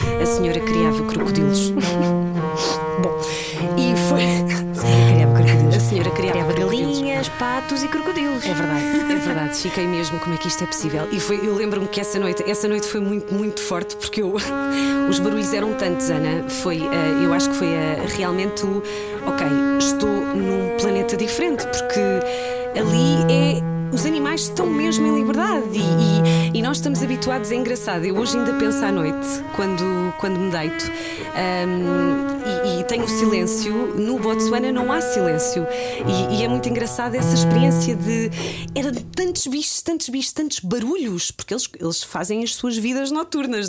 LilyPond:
\new Staff \with { instrumentName = "double bass" } { \time 4/4 \tempo 4 = 50 ais8 a8 g8 f8 dis4 f4 | ais,4 dis4 dis'4 d'4 | dis'4 gis2. | cis'4 c'4 cis'4 gis4 |
cis'4 ais4 b4 e4 | gis8 a4 e4 gis4 cis'8~ | cis'8 dis'4 e'8 dis'8 cis'8 b8 a8 | gis8 a8 b4 b,4 e4 | }